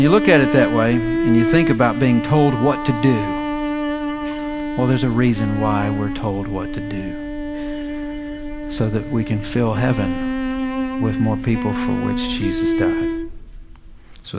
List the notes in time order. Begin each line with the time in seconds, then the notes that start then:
0.00 D4
0.90 E4
1.80 D4
5.33 C#4
6.19 D4
9.71 C4
11.52 B3
12.40 E4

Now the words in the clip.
you look at it that way and you think about being told what to do, well, there's a reason why we're told what to do. So that we can fill heaven with more people for which Jesus died. So